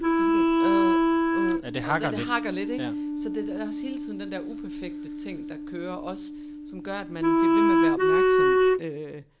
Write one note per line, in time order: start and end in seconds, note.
0.00 1.59 E4
1.59 7.19 D4
7.20 7.96 E4
7.96 8.76 F#4